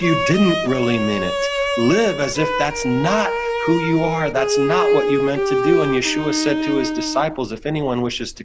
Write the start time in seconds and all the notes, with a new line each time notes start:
0.00 C#5
0.34 D#5
0.67 C#5
2.34 B4
2.69 A#4
4.33 G#4
5.35 G4
6.02 D#4